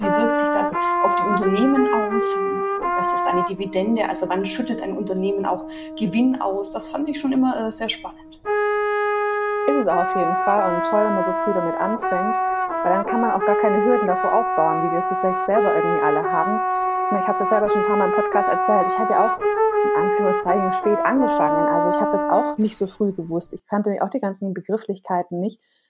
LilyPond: \new Staff \with { instrumentName = "trombone" } { \time 4/4 \tempo 4 = 85 d'4 f'4 g'8 gis'8 g'4 | f'4 dis'2.~ | dis'1 | gis'2 fis'4 e'4~ |
e'4 fis'4 e'8 fis'8 gis'4 | fis'2 gis'4 fis'4~ | fis'4 gis'4 fis'4. gis'16 a'16 | gis'4 fis'8 e'8 d'2 | }